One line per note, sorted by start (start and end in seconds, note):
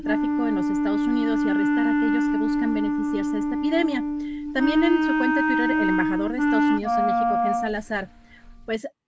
0.00 4.55 D4
4.56 6.34 D#4
6.34 6.80 D4
6.81 7.71 A#3